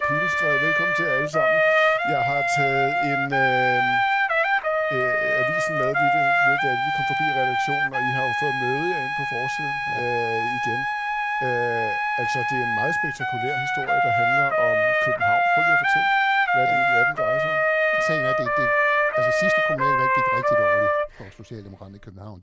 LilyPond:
\new Staff \with { instrumentName = "trumpet" } { \time 4/4 \tempo 4 = 91 d''2 dis''4 f''4~ | f''4 g''4. e''16 g''16 dis''4~ | dis''4 f''4 g''2 | gis''1~ |
gis''1 | fis''4 f''4 dis''4 f''4 | g''4 f''4 dis''2 | d''4 dis''4 c''4 d''4 | }